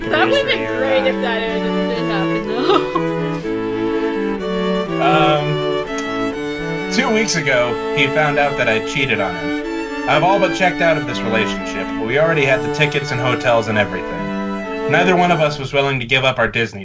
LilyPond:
<<
  \new Staff \with { instrumentName = "violin" } { \time 4/4 \tempo 4 = 123 cis''2. d''4 | cis''4 b'2 a'4~ | a'4 d''4 cis''4 d''4 | e''4 fis''2 e''4~ |
e''2~ e''8. fis''4 a''16~ | a''4 g''8. fis''4 e''4~ e''16~ | e''8. fis''2.~ fis''16~ | fis''4 e''2 fis''4 | }
  \new Staff \with { instrumentName = "violin" } { \time 4/4 e'4 a'2.~ | a'2 gis'4 e'4~ | e'4 fis'4 g'4 a'4~ | a'1~ |
a'1~ | a'2~ a'8. b'4 a'16~ | a'1 | b'2 a'2 | }
  \new Staff \with { instrumentName = "viola" } { \time 4/4 a4 e'2 d'4 | e'4 fis'4 e'8 d'8 cis'4~ | cis'4 a4 e'4 fis'4 | cis'4 d'2 cis'4~ |
cis'2~ cis'8. d'4 e'16~ | e'16 d'8 e'4 d'2 cis'16~ | cis'8. d'2.~ d'16~ | d'2 cis'4 a4 | }
  \new Staff \with { instrumentName = "cello" } { \time 4/4 a,4 a4 g4 fis4 | e4 d4 e4 a,4 | a8 g8 fis4 e4 d4 | a8 a,8 d8 e8 fis8 d8 a4~ |
a2~ a8. d'4 cis'16~ | cis'4.~ cis'16 d'4 g4 a16~ | a8. d2~ d16 d'8 cis'8 | b8 a8 g4 a4 d4 | }
>>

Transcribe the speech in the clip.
can That would reassure have been great that. if that had, did happen, though. Um, two weeks ago, he found out that I cheated on him. I've all but checked out of this relationship, but we already had the tickets and hotels and everything. Neither one of us was willing to give up our Disney